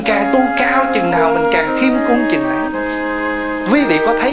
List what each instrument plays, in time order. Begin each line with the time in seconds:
0.00 bassoon C#3, clarinet C#4, oboe G#4, flute F5
0.53 bassoon C#4
0.85 bassoon C4
1.09 bassoon A#3, oboe A#4
1.62 bassoon C4, clarinet D#4, flute D#5
1.88 bassoon C#4, oboe G#4
2.15 bassoon D#4, flute C#5
2.42 oboe G4
2.72 bassoon G#3, oboe G#4, flute C5
3.75 bassoon D#3, oboe G4
3.82 flute A#4